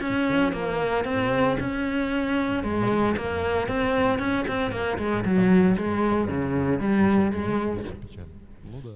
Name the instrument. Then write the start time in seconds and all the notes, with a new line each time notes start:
cello
0.00 C#4
0.52 A#3
1.04 C4
1.59 C#4
2.63 G#3
3.16 A#3
3.67 C4
4.19 C#4
4.47 C4
4.71 A#3
4.98 G#3
5.24 F#3
5.77 G#3
6.28 C#3
6.79 G3
7.31 G#3